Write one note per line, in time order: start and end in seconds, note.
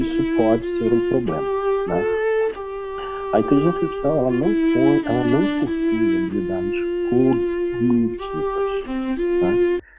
0.00 0.61 E4
0.61 1.25 F4
1.27 1.88 G4
1.88 2.51 A4
2.55 4.29 G4
4.29 4.42 F4
4.42 5.03 E4
5.03 5.66 D4
5.67 6.30 E4
6.32 8.18 F4
8.18 8.82 G4
8.86 9.17 C4
9.17 9.80 F4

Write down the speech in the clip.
isso pode ser um problema. Né? A inteligência artificial ela não, ela não possui habilidades cognitivas. Né?